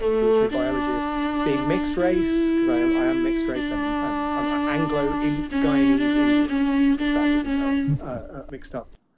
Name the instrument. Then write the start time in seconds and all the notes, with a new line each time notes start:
viola
0.00 A3
0.51 D4
1.99 E4
3.54 D4
5.51 C#4
5.98 D4
6.49 C#4
6.98 D4
7.44 C#4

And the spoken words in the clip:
an evolutionary biologist, being mixed race because I am I am mixed race. I'm I'm, I'm Anglo in Guyanese Indian, if that isn't a, a, a mixed up